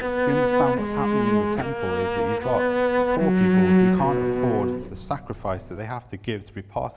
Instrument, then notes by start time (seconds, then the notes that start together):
cello
0.00 B3
0.77 G#3
1.61 A#3
2.41 B3
3.19 F#3
4.00 B2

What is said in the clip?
If you understand what's happening in the temple is that you've got poor people who can't afford the sacrifice that they have to give to be part